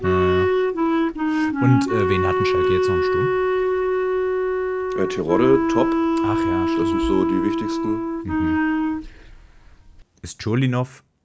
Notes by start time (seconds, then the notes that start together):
0.00 F#4
0.73 E4
1.15 D#4
1.51 C#4
1.85 F#4
5.25 E4
8.25 D#4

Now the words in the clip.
Ja, ja. Und äh, wen hatten Schalke jetzt noch im Sturm? Äh, Tirode, top. Ach ja, stimmt. Das sind so die wichtigsten. Ist Cholinov,